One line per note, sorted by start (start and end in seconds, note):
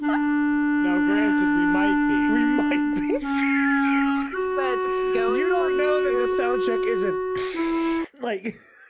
0.00 3.21 D4
3.21 4.28 C#4
4.32 7.53 F#4
7.53 8.05 E4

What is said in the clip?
Now, granted, we might be. We might be. But going you don't for know that the sound check isn't like